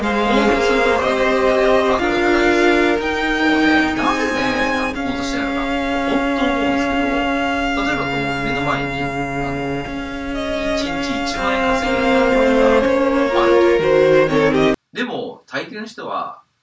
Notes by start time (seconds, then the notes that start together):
0.00 G#3 G#4 C5 F5
0.54 A#3
0.99 C4 G4 D#5
1.98 D4 F4 A#4 F5
2.98 D#4 G5
3.95 C4 G#4 G#5
4.93 C#4 F5
7.88 C#3
9.86 C#4
10.34 D#5
10.85 F5
11.36 C4
11.82 A#3 C4 C5
12.35 A3
12.80 A#3 C#4 C#5
13.27 F4 A#4
13.79 D#3 F#4 C5
14.28 C4 A4 C#5
14.52 G4 D#5